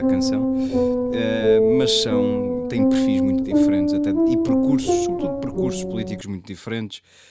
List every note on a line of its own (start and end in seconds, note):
0.00 0.69 C4
0.72 1.41 B3
1.41 2.09 A3
2.09 2.76 B3
2.76 3.45 C4
3.50 4.14 D4
4.14 4.46 E4
4.46 4.81 C4
4.87 5.19 F4
5.19 5.53 C#4
5.55 6.21 F#3